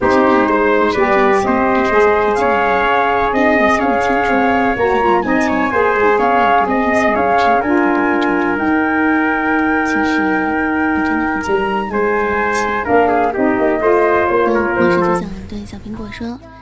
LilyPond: <<
  \new Staff \with { instrumentName = "flute" } { \time 4/4 \tempo 4 = 126 c''2 d''4 dis''4~ | dis''4 f''2 dis''4 | f''2 ais''4 gis''4~ | gis''4 f''4 dis''4 f''4 |
gis''2 g''2~ | g''1 | ais''4 gis''2 f''4 | dis''2 cis''4 c''4 | }
  \new Staff \with { instrumentName = "trumpet" } { \time 4/4 g'4 c''4 b'4 c''4~ | c''4 cis''2 dis''4 | cis''2. dis''8 cis''8 | c''4 cis''4 dis''4 cis''4 |
ais'1~ | ais'1~ | ais'4 c''2 ais'8 gis'8 | g'4 c''4. ais'4 a'8 | }
  \new Staff \with { instrumentName = "saxophone" } { \time 4/4 dis'2 g'2 | gis'1~ | gis'2 fis'8 f'8 dis'4 | gis'1 |
f'2 dis'2~ | dis'1~ | dis'2. d'4 | dis'4 f'2. | }
  \new Staff \with { instrumentName = "tuba" } { \time 4/4 c'4 gis4 g4 c'4 | gis4 cis'2 c'4 | cis'4 c'4 ais4 c'4 | ais8 gis8 cis'4 c'4 cis'4 |
d'2 dis'2~ | dis'1 | g4 gis2 ais4 | c'8 ais8 a4 ais4 f4 | }
>>